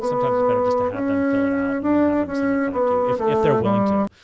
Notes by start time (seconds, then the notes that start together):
0.00 B3
0.92 C#4
1.82 D4
2.26 C#4
2.72 B3
3.18 A3
3.62 G3